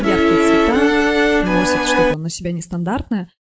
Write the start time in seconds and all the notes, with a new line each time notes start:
0.00 C#4 E4 A4 E5
0.72 D4 F#5
1.45 B3 B4 G#5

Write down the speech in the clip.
яркие цвета, носят что-то на себя нестандартное.